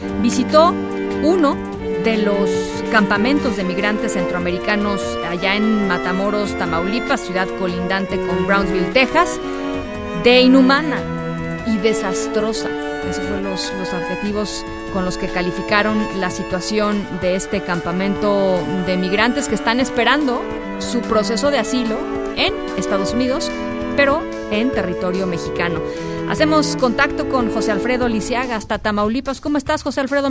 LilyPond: <<
  \new Staff \with { instrumentName = "violin" } { \time 4/4 \tempo 4 = 67 g'2 a'4 ais'4 | c''4 d''4 e''4 f''4 | cis''2 dis''2 | e''2 fis''4 gis''4 |
a''2. fis''4~ | fis''2. e''4~ | e''4 d''2 cis''4 | b'2 a'2 | }
  \new Staff \with { instrumentName = "violin" } { \time 4/4 d'2 a'4. g'8 | f'2 g'4 f'4~ | f'4 ais'8 gis'8 fis'4 b'4~ | b'4 a'2 b'4 |
cis''2. a'4~ | a'2 b'2 | a'8 g'8 fis'4 e'2 | fis'4 e'8 d'8 cis'2 | }
  \new Staff \with { instrumentName = "viola" } { \time 4/4 ais2 d'2 | c'4 ais4 c'2 | ais4 fis'8 e'8 dis'8 cis'8 b4~ | b4 cis'4 d'2 |
e'2. d'4~ | d'1 | cis'4 d'4 b4 a4~ | a4 gis4 e2 | }
  \new Staff \with { instrumentName = "cello" } { \time 4/4 g,4 g4 fis4 g4 | a4 ais2 a4 | ais4 fis4 b8 ais8 gis8 fis8 | e4 a4 d'8 cis'8 b4 |
a2. d'4 | d4 d'8 cis'8 b8 a8 g4 | a4 b4 gis4 a4 | d4 e4 a,2 | }
>>